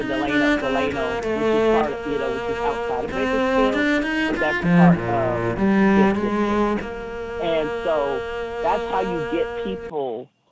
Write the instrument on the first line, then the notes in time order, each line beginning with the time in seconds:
cello
0.00 D#4
0.28 D4
0.60 C4
0.91 A#3
1.23 A3
1.84 A#3
3.11 C4
3.73 D4
4.02 D#4
4.36 F4
4.63 F3
4.95 A#2
5.56 G3
6.15 G#3
6.81 A#3